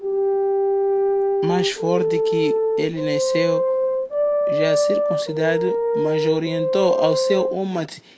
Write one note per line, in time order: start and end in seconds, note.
0.00 1.75 G4
1.76 2.92 A4
2.95 4.10 C5
4.10 5.26 D5
5.26 6.43 A#4
6.43 7.58 C5